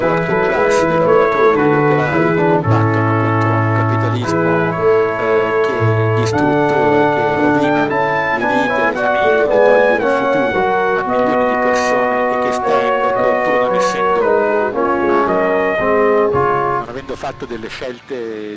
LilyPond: <<
  \new Staff \with { instrumentName = "trumpet" } { \time 4/4 \tempo 4 = 114 b'2 cis''4 b'4~ | b'4 a'2. | b'4 cis''2. | fis''2~ fis''8 g''8 a''4 |
gis''4 fis''4 gis''4 fis''4~ | fis''4 dis''2. | cis''4 dis''4 cis''4 b'4 | cis''4 dis''2 cis''4 | }
  \new Staff \with { instrumentName = "horn" } { \time 4/4 gis'8 a'8 b'4. a'4. | gis'4 e'2. | gis'4 a'2.~ | a'1 |
b'8 cis''8 d''2 cis''4 | ais'4 b'2. | cis''4. b'4 ais'4 gis'16 fis'16 | f'4 ais'4 gis'2 | }
  \new Staff \with { instrumentName = "trombone" } { \time 4/4 e'2. fis'4 | e'8 d'8 cis'2. | e'1 | d'2. e'4 |
d'8 e'8 fis'4 b4 cis'4 | fis'1~ | fis'2. dis'4 | cis'2 c'4 f'4 | }
  \new Staff \with { instrumentName = "tuba" } { \time 4/4 e8 fis8 gis8 e8 a4 d4 | e4 a,2. | e4 a2 a,4 | d2 d'4 cis'4 |
b4. a8 gis4 ais4 | fis4 b2. | ais4 b4 fis4 gis4 | ais8 gis8 fis4 gis4 cis4 | }
>>